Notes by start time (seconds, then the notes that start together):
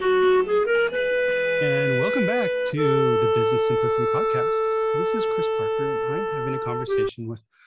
0.00 F#4
0.45 G#4
0.66 A#4
0.91 B4
2.75 A4
6.87 G4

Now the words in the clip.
And welcome back to the Business Simplicity Podcast. This is Chris Parker, and I'm having a conversation with